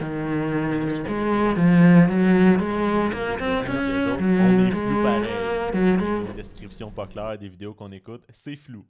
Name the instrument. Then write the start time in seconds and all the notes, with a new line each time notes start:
cello
0.00 D#3
1.07 G#3
1.56 F3
2.08 F#3
2.59 G#3
3.12 A#3
3.39 C4
3.66 C#4
4.19 F#3
4.73 G#3
5.24 A#3
5.73 F#3
5.99 G#3